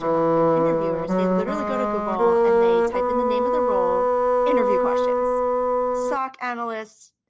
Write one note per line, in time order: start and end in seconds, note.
0.00 1.07 E3
1.07 1.44 F#3
1.45 2.17 G#3
2.17 2.89 A#3
2.91 6.16 B3